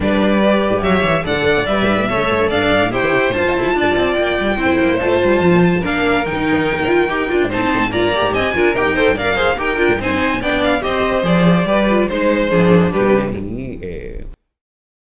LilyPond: <<
  \new Staff \with { instrumentName = "violin" } { \time 4/4 \tempo 4 = 144 d''2 e''4 fis''4 | e''2 f''4 g''4 | a''2 g''2 | a''2 f''4 g''4~ |
g''2 a''4 ais''4 | gis''4 g''4 f''4 g''4 | gis''4 g''8 f''8 dis''4 d''4~ | d''4 c''2 b'4 | }
  \new Staff \with { instrumentName = "violin" } { \time 4/4 b'2 cis''4 d''4~ | d''4 cis''4 d''4 c''4~ | c''4 d''2 c''4~ | c''2 ais'2~ |
ais'2 c''4 d''4 | dis''8 ais'4 c''8 d''8 c''8 ais'4 | c''4 d''4 c''2 | b'4 c''4 gis'4 g'4 | }
  \new Staff \with { instrumentName = "viola" } { \time 4/4 d'4 g'2 a'4 | b'4 a'2 g'4 | f'2. e'4 | f'2 d'4 dis'4~ |
dis'8 f'8 g'8 f'8 dis'4 f'8 g'8~ | g'8 f'8 g'8 a'8 ais'8 gis'8 g'8 f'8 | dis'4 d'4 g'4 gis'4 | g'8 f'8 dis'4 d'2 | }
  \new Staff \with { instrumentName = "cello" } { \time 4/4 g2 fis8 e8 d4 | g4 a4 d'4 e'4 | f'8 e'8 d'8 c'8 ais8 g8 c'8 ais8 | a8 g8 f4 ais4 dis4~ |
dis4 dis'8 d'8 c'4 ais4 | c'8 d'8 dis'4 ais4 dis'8 d'8 | c'4 b4 c'4 f4 | g4 gis4 f4 g4 | }
>>